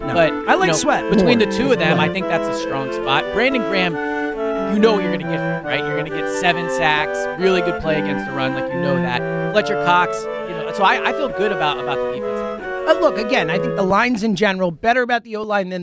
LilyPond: <<
  \new Staff \with { instrumentName = "clarinet" } { \time 4/4 \tempo 4 = 138 a'4. b'8 c''2 | d''4 e''4 c''4 d''4 | e''4 fis''4 e''4 d''4 | g''4 fis''4 g''8 a''16 ais''16 a''4 |
g''4 f''4 g''2 | a''4 g''4 f''4 e''8 d''8 | cis''8 d''8 e''4 fis''4 dis''4 | e''4 fis''8 e''8 dis''4 cis''4 | }
  \new Staff \with { instrumentName = "horn" } { \time 4/4 e'4 a'8 gis'8 a'2~ | a'4 b'4. a'4 g'8 | a'2.~ a'8 b'8 | cis''4 d''8 c''8 b'4 c''4 |
d''4 c''4 b'4 c''4~ | c''4 cis''4 d''4 cis''8 b'8 | a'8 b'8 cis''2 b'4~ | b'4 cis''4. b'4. | }
  \new Staff \with { instrumentName = "clarinet" } { \time 4/4 c'8 d'8 e'2. | f'4 e'4. f'4 g'8 | e'4 d'4 cis'4 d'4 | e'4 a'4 g'2~ |
g'4 a'4 d'4 e'4 | f'4 g'4 a'2~ | a'4 g'4 fis'2 | gis'4 fis'4. gis'16 a'16 gis'4 | }
  \new Staff \with { instrumentName = "cello" } { \time 4/4 a8 b8 c'8 b8 a4 g4 | f4 gis4 a4 b4 | cis'4 d'4 a8 g8 fis4 | e4 d4 d'4 c'4 |
b4 a4 g4 c'4 | f4 e4 d4 a4~ | a2 ais4 b4 | gis4 ais4 b4 e4 | }
>>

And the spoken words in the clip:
No. but I you like know, Sweat between more the two of them. I think that's a strong spot. Brandon Graham, you know what you're going to get from him, right? You're going to get seven sacks, really good play against the run, like you know that. Fletcher Cox, you know, so I, I feel good about about the defensive line. Uh, look, again, I think the lines in general better about the O line than